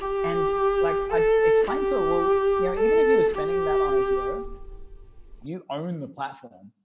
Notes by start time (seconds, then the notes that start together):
0.00 G4
1.10 A4
1.67 G4
2.76 A4
3.34 G4